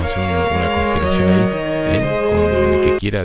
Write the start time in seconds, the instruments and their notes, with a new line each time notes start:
0.00 cello A#3, viola A#4, violin C#5 F5
0.51 cello G#3
1.01 cello F#3, violin D#5
1.51 cello D#3
2.01 cello G#3, viola G#4, violin C5
2.51 viola F#4